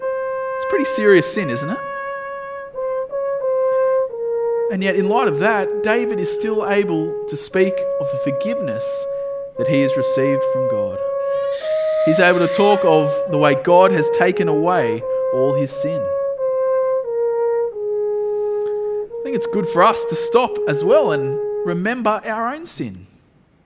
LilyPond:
\new Staff \with { instrumentName = "horn" } { \time 4/4 \tempo 4 = 88 c''2 cis''2 | c''8 cis''8 c''4 ais'4 gis'4~ | gis'2. cis''4~ | cis''2 c''2 |
cis''4 dis''4 cis''4. c''8 | ais'4 gis'8 ais'8 c''4 cis''4 | c''4 ais'4 gis'2 | ais'2 gis'2 | }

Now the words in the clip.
It's pretty serious sin, isn't it? And yet, in light of that, David is still able to speak of the forgiveness that he has received from God. He's able to talk of the way God has taken away all his sin. I think it's good for us to stop as well and remember our own sin.